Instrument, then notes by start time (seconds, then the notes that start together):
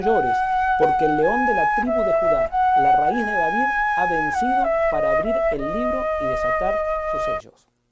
flute
0.00 F#5
1.22 G#5
1.86 E5
2.49 F#5
3.10 G#5
4.33 F#5
4.64 E5
4.92 D#5
5.23 E5
5.58 D#5